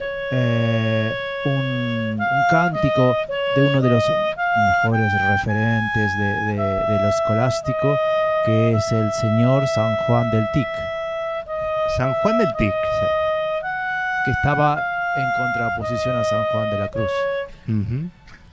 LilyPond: \new Staff \with { instrumentName = "clarinet" } { \time 4/4 \tempo 4 = 110 cis''1 | f''4 dis''4 cis''4 dis''4 | f''4 g''4 gis''2 | e''2 dis''2 |
e''1~ | e''4 dis''4 e''4 dis''4~ | dis''4 fis''2 f''4~ | f''4 dis''2 cis''4 | }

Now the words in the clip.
eh, un, un cántico de uno de los mejores referentes de, de, de lo escolástico, que es el señor San Juan del Tic. San Juan del Tic. Que estaba en contraposición a San Juan de la Cruz.